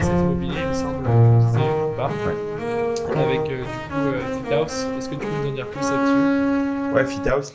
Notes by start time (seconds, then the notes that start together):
0.00 F3
0.55 C4
1.05 A#2
1.56 D#3
2.09 G#3
2.58 A#3
3.14 D#3
3.65 D#4
3.90 C#4
4.20 C4
4.43 A#3
4.68 C4
5.22 G#3
5.74 C#4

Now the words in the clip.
cet immobilier, il me semble, tu le disais quelque part. Ouais avec euh, du coup euh, FitHouse. Est-ce que tu peux nous en dire plus là-dessus? Ouais, FitHouse,